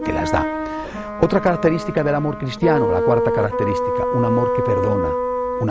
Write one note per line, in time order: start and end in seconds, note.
0.00 0.87 D#4
0.94 2.61 G#3
2.61 3.48 A#3
3.49 5.66 B3